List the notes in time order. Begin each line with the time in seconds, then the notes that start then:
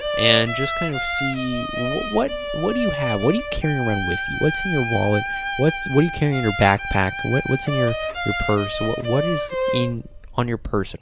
0.00 D5
0.46 E5
0.92 F5
1.35 D#5
2.28 D5
3.60 G5
6.31 F5
6.78 G5
7.67 D5
7.89 D#5
8.14 F5
8.57 D#5
9.03 D5
9.49 C5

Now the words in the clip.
and just kind of see what, what what do you have? What are you carrying around with you? What's in your wallet? What's what are you carrying in your backpack? What what's in your your purse? What what is in on your person,